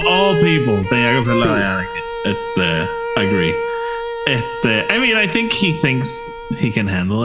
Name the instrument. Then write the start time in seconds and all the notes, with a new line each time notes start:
violin
0.00 G#4
0.83 A#4
1.25 C5
1.46 A#4